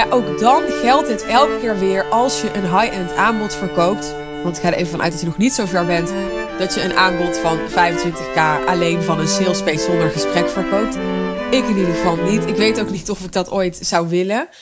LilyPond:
<<
  \new Staff \with { instrumentName = "violin" } { \time 4/4 \tempo 4 = 148 d''2. e''4 | fis''1~ | fis''1~ | fis''4. a''4. ais''8 a''8 |
g''2. f''4 | e''2 d''2 | c''4 d''4 e''4 d''4~ | d''4 c''4 b'8 a'4. | }
  \new Staff \with { instrumentName = "violin" } { \time 4/4 a'1~ | a'1~ | a'1~ | a'2 d''2~ |
d''4 c''4. b'8 a'8 b'8 | c''2 b'2 | a'4 g'8 f'8 e'4 a'4 | b'4. a'8 gis'4 e'4 | }
  \new Staff \with { instrumentName = "viola" } { \time 4/4 fis'2. cis'4 | d'1~ | d'1~ | d'2 f'2 |
e'8 d'8 e'2 f'4 | g'1 | e'4 d'4 c'2 | b4 e'4 d'8 c'4. | }
  \new Staff \with { instrumentName = "cello" } { \time 4/4 d4 d'2 a4 | d1~ | d1~ | d2 d'4 g8 a8 |
ais2 a4 d'4 | c'2 g2 | a4 b4 c'4 fis4 | gis4 a4 e4 a,4 | }
>>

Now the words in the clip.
ook dan geldt dit elke keer weer als je een high-end aanbod verkoopt. Want ik ga er even vanuit dat je nog niet zo ver bent dat je een aanbod van 25k alleen van een sales page zonder gesprek verkoopt. Ik in ieder geval niet. Ik weet ook niet of ik dat ooit zou willen.